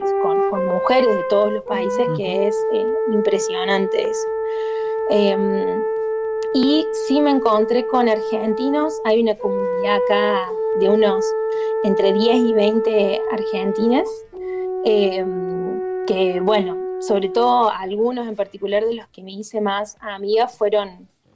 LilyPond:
\new Staff \with { instrumentName = "horn" } { \time 4/4 \tempo 4 = 109 g'4 c''2 b'4 | a'1~ | a'1~ | a'1~ |
a'4 b'2 a'4~ | a'1~ | a'2 fis'2~ | fis'1 | }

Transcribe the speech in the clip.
con, con mujeres de todos los países, que es eh, impresionante eso. Em, y sí me encontré con argentinos, hay una comunidad acá de unos entre 10 y 20 argentines, eh, que bueno, sobre todo algunos en particular de los que me hice más amigas fueron